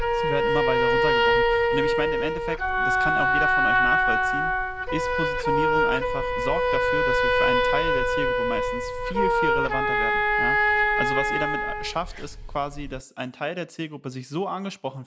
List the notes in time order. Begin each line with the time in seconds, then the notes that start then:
0.00 A#4
2.59 F#4
4.87 B4
5.43 A#4
5.99 B4
9.14 A#4
9.69 G#4